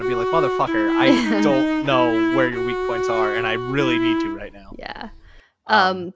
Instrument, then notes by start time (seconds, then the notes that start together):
violin
0.00 F#4
0.66 E4
1.24 D#4
1.89 E4
2.53 F#4
3.77 E4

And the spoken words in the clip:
i'd be like motherfucker i don't know where your weak points are and i really need to right now Yeah. Um,